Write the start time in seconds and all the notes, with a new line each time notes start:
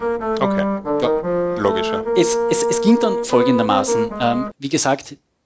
0.00 A#3
0.19 A3
0.38 G3
0.84 D3
1.03 D#3
1.22 F3
1.61 A3
2.04 A#3
3.29 B3
3.67 C4
3.86 A#3
4.09 G#3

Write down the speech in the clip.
Okay. Ja. Logischer. Es, es, es ging dann folgendermaßen. Ähm, wie gesagt,